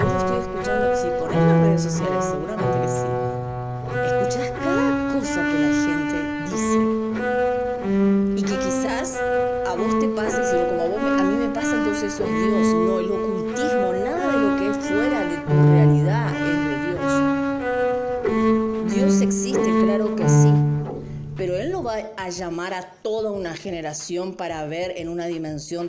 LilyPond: \new Staff \with { instrumentName = "double bass" } { \time 4/4 \tempo 4 = 92 fis4 b4 e4 fis4 | b,2 b4 cis'4 | d'2 a4 b4 | g4 c'4 b4 a8. b16~ |
b8. cis'4 d'4 a4~ a16~ | a8. b4 cis'4 d'4 d16~ | d4 d'4 cis'4 b4 | a4 g4 a4 d4 | }